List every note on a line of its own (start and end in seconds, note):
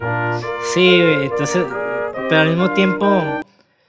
0.00 0.42 A#2
0.00 0.42 D4
0.00 0.42 F4
0.00 0.40 A#4
0.40 0.84 A#3
0.40 1.49 F4
0.40 0.85 A#4
0.40 0.83 D5
0.84 1.27 A3
0.84 1.29 C5
0.84 1.27 F5
1.28 2.13 A#3
1.28 1.72 A#4
1.28 1.69 D5
1.50 1.61 A#4
1.62 1.71 G4
1.69 2.14 G#4
1.69 2.12 A#4
1.69 2.12 D5
2.12 2.58 C4
2.12 2.57 G4
2.12 2.55 C5
2.12 2.56 D#5
2.57 3.00 D4
2.57 3.00 F4
2.57 3.42 A#4
2.57 3.01 F5
3.00 3.21 D#4
3.00 3.42 D#4
3.00 3.42 G5
3.22 3.42 D4